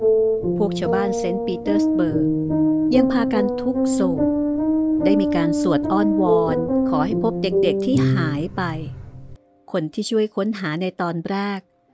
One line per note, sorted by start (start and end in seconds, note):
0.00 0.42 A3
0.43 0.84 F3
0.84 1.65 A#3
1.65 2.07 D#4
2.10 2.49 D#3
2.49 2.91 D#4
2.93 3.32 C4
3.32 3.73 B3
3.73 4.15 C4
4.17 4.57 D4
4.57 4.99 D#4
5.00 5.83 D4
5.83 6.25 D#4
6.25 6.46 A3
6.47 6.67 B3
6.67 7.09 C4
7.10 7.50 F3
7.50 7.92 G3
7.94 8.35 C3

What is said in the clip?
พวกชาวบ้านเซนต์ปีเตอร์สเบิร์กยังพากันทุกข์โศกได้มีการสวดอ้อนวอนขอให้พบเด็กๆที่หายไปคนที่ช่วยค้นหาในตอนแรก